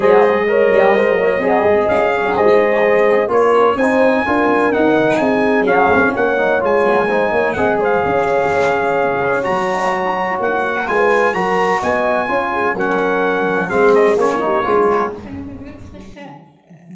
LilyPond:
<<
  \new Staff \with { instrumentName = "trumpet" } { \time 4/4 \tempo 4 = 127 dis''1 | f''4 dis''2 cis''4 | gis''2 fis''4 gis''4 | f''4 fis''4 gis''2 |
fis''8 f''2.~ f''8 | ais''2 fis''4 gis''4 | ais''4 gis''2 fis''4~ | fis''4 f''8 dis''8 cis''2 | }
  \new Staff \with { instrumentName = "horn" } { \time 4/4 c''4 cis''4 c''8 cis''8 dis''4~ | dis''8 cis''8 c''2 ais'4 | c''4 ais'2 gis'4~ | gis'4 cis''2 c''8 cis''8 |
dis''8 c''8 cis''2.~ | cis''2. b'4 | ais'4 dis''4 cis''8 gis'8 ais'4~ | ais'4 gis'4. g'8 gis'4 | }
  \new Staff \with { instrumentName = "trombone" } { \time 4/4 gis'4 ais'2 gis'4~ | gis'2. f'4 | dis'4 f'4 dis'2 | cis'4. dis'8 f'4 dis'4 |
gis'1 | fis'2. f'4 | fis'2 f'4 cis'4~ | cis'4 c'4 cis'8 dis'8 f'4 | }
  \new Staff \with { instrumentName = "tuba" } { \time 4/4 gis4. g8 gis8 ais8 c'8 gis8 | cis'4 gis2 ais4 | c'4 d'4 dis'4 c'4 | cis'8 c'8 ais4 gis4. ais8 |
c'8 gis8 cis'2. | fis2 ais4 gis4 | fis4 b4 cis'4 fis4~ | fis4 gis4 ais4 gis4 | }
>>